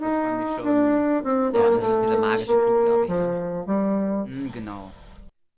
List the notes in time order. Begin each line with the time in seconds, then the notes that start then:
0.00 D#4
0.63 D4
1.23 C4
1.52 A#3
1.79 A3
2.47 A#3
3.07 F3
3.66 G3